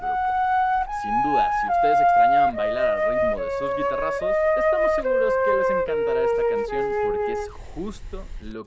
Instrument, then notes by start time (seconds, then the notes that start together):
flute
0.00 F#5
0.86 G#5
1.68 F5
2.52 D#5
3.36 C#5
4.19 D#5
5.03 C5
5.87 A#4
6.67 G#4